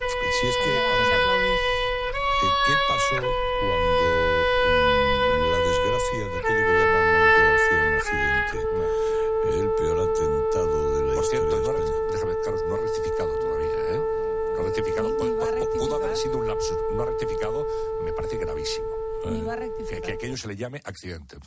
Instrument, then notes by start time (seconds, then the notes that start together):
oboe
0.00 B4
2.13 C#5
3.21 B4
6.43 A4
8.04 G#4
8.54 A4